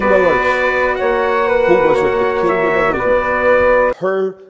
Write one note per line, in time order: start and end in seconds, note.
0.00 0.99 B3
0.00 3.93 F#4
0.00 0.95 B4
0.00 0.95 D5
0.95 2.97 A#3
0.95 1.48 C#5
0.95 2.42 F#5
1.48 1.95 B4
1.95 2.93 C#5
2.48 2.93 E5
2.93 3.93 B3
2.93 3.93 B4
2.93 3.91 D5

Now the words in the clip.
Boaz, who was of the kindred of Elimelech. Her